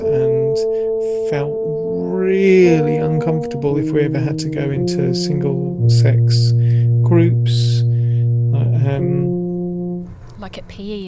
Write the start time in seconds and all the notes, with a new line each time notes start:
0.00 A3
2.61 A#3
3.67 D#3
4.74 F3
5.78 A#2
8.97 F3